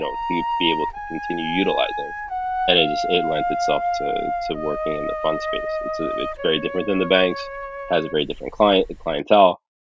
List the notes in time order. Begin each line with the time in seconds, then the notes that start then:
0.00 A#5
0.93 G#5
2.29 F#5
2.75 F5
4.53 D#5
6.36 C#5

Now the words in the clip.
know, to be able to continue utilizing. And it just it lent itself to to working in the fund space. It's a, it's very different than the banks, has a very different client clientele,